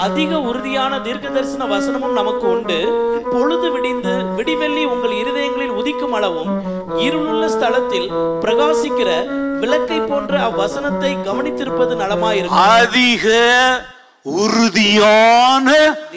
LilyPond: \new Staff \with { instrumentName = "bassoon" } { \time 4/4 \tempo 4 = 149 fis4 gis2 cis4 | cis'4 b4 ais8 gis8 ais4 | b2 fis4 b4~ | b1 |
g8 fis8 e4 a4 b4 | e4 ais4 b4 cis'4 | b8 a8 gis8 fis8 e8 cis8 fis4 | b,4 e4 f4 fis4 | }